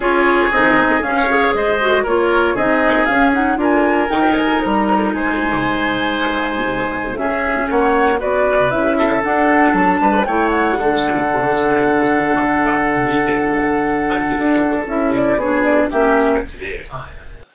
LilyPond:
<<
  \new Staff \with { instrumentName = "flute" } { \time 4/4 \tempo 4 = 117 cis''4 dis''4 f''4 dis''4 | cis''4 dis''4 f''8 fis''8 gis''4 | g''8 gis''8 ais''4 gis''2~ | gis''2 e''4 fis''4 |
d''4 e''4 fis''4 a''4 | g''8 fis''2.~ fis''8~ | fis''1~ | fis''4 e''8 d''8 cis''8 d''8 e''4 | }
  \new Staff \with { instrumentName = "oboe" } { \time 4/4 gis'2~ gis'16 cis''8. c''4 | ais'4 gis'2 ais'4~ | ais'2 c''2~ | c''2 gis'4 cis''4 |
b'4. a'2 b'8 | cis''4 a'2.~ | a'1~ | a'2 gis'4 g'4 | }
  \new Staff \with { instrumentName = "clarinet" } { \time 4/4 f'4 dis'4 cis'8 gis'4 fis'8 | f'4 dis'4 cis'8 dis'8 f'4 | dis'1~ | dis'2 cis'2 |
fis'4 e'4 d'2 | e'4 d'2.~ | d'1~ | d'4 e'4 d'4 cis'4 | }
  \new Staff \with { instrumentName = "bassoon" } { \time 4/4 cis'4 c'4 cis'4 gis4 | ais4 c'4 cis'4 d'4 | dis'4 g4 gis2~ | gis2 cis'4 ais4 |
b4 cis'4 d'4 fis8 g8 | a4 d2.~ | d1 | d'4 cis'4 b4 ais4 | }
>>